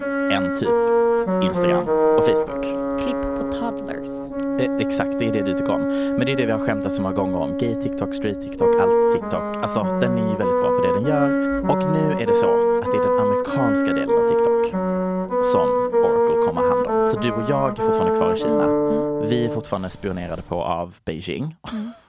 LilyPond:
\new Staff \with { instrumentName = "bassoon" } { \time 4/4 \tempo 4 = 98 cis'4 ais4 fis8 f8 dis4 | cis2. cis'4~ | cis'1~ | cis'2 ais4 gis4 |
fis4 b4 cis'4 fis4 | ais4 b4 cis'4 ais4 | fis4 b4 ais4 b8 a8 | gis4 a4 d2 | }